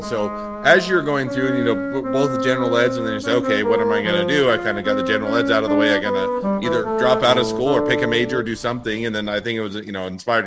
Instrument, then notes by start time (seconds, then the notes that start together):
bassoon
0.00 G#3
1.24 C#4
2.02 C4
3.22 C#4
3.41 C4
3.62 A#3
4.03 F3
4.42 F4
4.83 C4
5.21 C#4
5.65 D4
6.03 B3
6.41 G3
6.62 E3
6.83 A3
7.23 A2
7.63 D3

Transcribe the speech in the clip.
So, as you're going through, and you know, b- both the general eds, and then you say, okay, what am I going to do? I kind of got the general eds out of the way. I gonna either drop out of school or pick a major or do something. And then I think it was, you know, inspired.